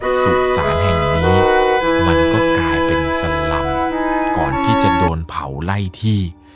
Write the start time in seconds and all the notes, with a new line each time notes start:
0.00 B3 F#4 B4 D#5
0.59 G#3 G#4 E5
1.20 D#3 F#4 F#5
1.80 E3 E4 G#5
3.00 E4
3.61 F#5
3.89 D#4 G#5
4.51 C#4 C#5 A5